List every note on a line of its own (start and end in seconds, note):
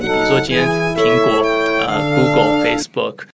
0.00 0.47 F#3
0.00 0.46 D#4
0.00 0.47 A4
0.00 0.47 F#5
0.46 0.94 E3
0.46 1.86 E4
0.46 0.94 G#4
0.46 0.95 G#5
0.94 1.88 A3
0.94 1.88 C#5
0.94 1.42 E5
1.43 1.87 G5
1.86 2.35 D3
1.86 2.80 D4
1.86 2.82 A4
1.86 2.81 F5
2.35 2.81 D4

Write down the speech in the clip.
你比如说今天苹果、呃，Google、Facebook。